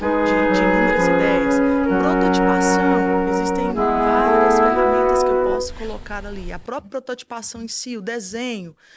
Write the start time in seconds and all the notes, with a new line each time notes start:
0.00 G#3 D#4 G#4 B4
0.48 F#3
0.96 F3 C#4
1.42 C#3
1.85 F#3 F#4 A#4
3.73 G#3 B3 E4 G#4
4.24 A3
4.70 B3 F#4